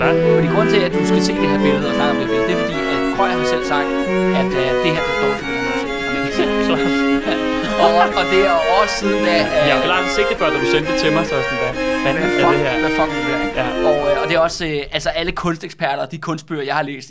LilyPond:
<<
  \new Staff \with { instrumentName = "violin" } { \time 4/4 \tempo 4 = 133 e'8 fis'8 g'4 a'4 b'8 c''8 | d''4 cis''8 d''8 e''4 dis''4 | cis''2 dis''4 f''4 | fis''4 f''4 dis''4 f''4 |
dis''2 f''4 g''4 | gis''2 f''4 g''4 | gis''4 g''4 gis''4 f''4 | g''4 f''4 dis''2 | }
  \new Staff \with { instrumentName = "violin" } { \time 4/4 b4 e'4 d'2 | e'2 fis'2~ | fis'4 ais'4 b'2 | ais'4 gis'2.~ |
gis'4 c''4 cis''2 | c''4 dis''4 cis''8 c''8 ais'4 | c''4 cis''4 c''4 ais'4~ | ais'2~ ais'8 a'8 ais'4 | }
  \new Staff \with { instrumentName = "viola" } { \time 4/4 g8 a8 b4 a4 g8 a8 | b4 a8 b8 cis'4 b4 | cis'4 fis'2 gis'4 | cis'2 c'4 cis'4 |
dis'4 gis'2 ais'4 | dis'4 gis'2 g'8 f'8 | dis'4 ais'4 dis'4 f'4 | dis'4 d'4 dis'8 f'8 g'4 | }
  \new Staff \with { instrumentName = "cello" } { \time 4/4 e2 fis4 g4 | gis4 a4 ais4 b4 | ais4 fis4 b4 ais8 gis8 | ais8 c'8 cis'4 gis4 cis'4 |
c'4 gis4 cis'4 ais4 | gis4 c'4 cis'8 ais8 dis'8 cis'8 | c'8 gis8 ais4 c'4 d'4 | dis'4 ais4 c'4 ais4 | }
>>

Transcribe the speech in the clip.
Klart. Fordi grunden til, at du skal se det her billede og snakke om det her billede, det er fordi, at Krøyer har selv sagt, at uh, det her det er det dårligste billede, han nogensinde har malet selv. Klart. og, og det er også siden da... Ja, øh, jeg har aldrig set det før, da du sendte det til mig, så var jeg sådan, hvad fanden hvad fuck, er det her? Hvad fuck er det der, ikke? Ja. Og, øh, og det er også, øh, altså alle kunsteksperter, de kunstbøger, jeg har læst